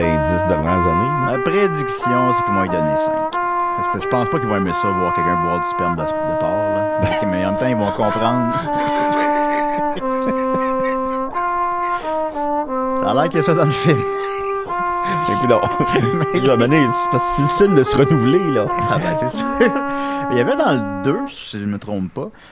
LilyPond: \new Staff \with { instrumentName = "trombone" } { \time 4/4 \tempo 4 = 90 dis'4 f'4 g'4 f'4 | dis'4 f'4 g'4 f'4~ | f'4 dis'2. | e'4 d'2 c'4~ |
c'4 f'4 dis'8 d'8 c'4 | g'2 f'2 | g'4 f'4. g'16 gis'16 g'4 | f'8 dis'8 cis'2. | }